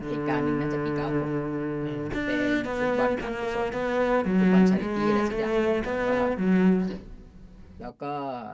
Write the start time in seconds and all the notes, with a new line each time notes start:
0.00 D3
2.13 D4
2.64 B3
3.20 A#3
3.72 B3
4.24 F#3
4.81 G#3
5.30 A3
5.84 B3
6.37 F#3